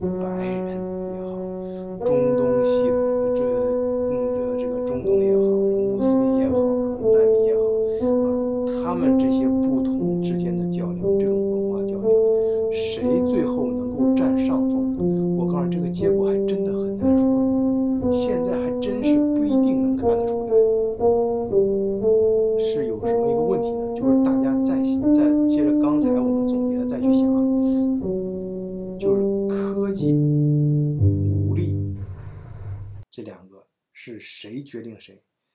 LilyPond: \new Staff \with { instrumentName = "tuba" } { \time 4/4 \tempo 4 = 60 fis2 b2~ | b4 g4 c'8 b8 a4 | b4 c'4 f4 g4 | a4 b4 c'4 f4 |
g4 c'4 b4 d'8 c'8 | ais8 a8 ais8 g8 a4 ais4 | c'4 d'4 b4 c'4 | fis4 g4 d4 g,4 | }